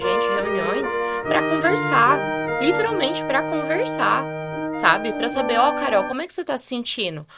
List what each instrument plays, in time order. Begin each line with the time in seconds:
0.00 tuba A#3, trombone F4, horn A#4, trumpet D5
0.41 tuba G3, trombone G4, trumpet D#5
0.61 tuba G#3
0.82 tuba A#3, trombone F4, trumpet D5
1.24 tuba D#3, trombone G4, trumpet D#5
1.63 tuba D3, trombone F4, trumpet F5
2.04 tuba G3, trombone D#4, trumpet G5
2.23 tuba D#3
2.47 tuba A#3, trumpet F5
2.68 trombone D4
2.85 tuba D#3, trombone D#4, trumpet G5
4.53 tuba D#4
4.72 trumpet F5
4.94 trumpet G5
5.11 tuba D4
5.33 tuba B3, trombone D4, horn D5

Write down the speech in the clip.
gente, reuniões, pra conversar, literalmente pra conversar, sabe? Pra saber, ó, Carol, como é que você tá se sentindo?